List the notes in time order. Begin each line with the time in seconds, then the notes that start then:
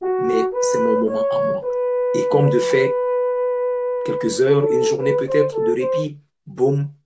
0.01 F#4
0.52 B4
1.06 C#5
1.62 B4
4.46 A4
4.99 B4
5.27 C5
5.52 A4
5.79 C5